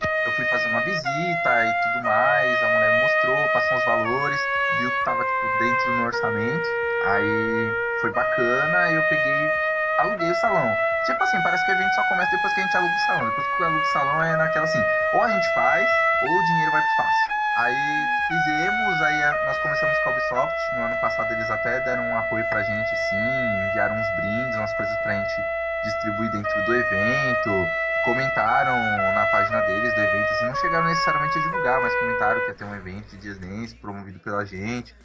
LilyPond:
\new Staff \with { instrumentName = "trumpet" } { \time 4/4 \tempo 4 = 59 dis''4 f''4 dis''2 | cis''4 c''4 ais'2 | dis''2 e''4 fis''4 | gis''4 cis''4 dis''4 e''4 |
a''4 gis''4 fis''4 dis''4 | e''1~ | e''2 dis''4 e''4 | fis''8 e''8 dis''4 cis''4 b'4 | }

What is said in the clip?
Eu fui fazer uma visita e tudo mais, a mulher me mostrou, passou os valores, viu que tava tipo, dentro do meu orçamento. Aí foi bacana eu peguei. Aluguei o salão. Tipo assim, parece que o evento só começa depois que a gente aluga o salão. Depois que eu alugo o salão é naquela assim, ou a gente faz, ou o dinheiro vai pro espaço. Aí fizemos, aí nós começamos com a Ubisoft. No ano passado eles até deram um apoio pra gente, assim, enviaram uns brindes, umas coisas pra gente distribuir dentro do evento. Comentaram na página deles do evento, assim, não chegaram necessariamente a divulgar, mas comentaram que ia ter um evento de Dance promovido pela gente.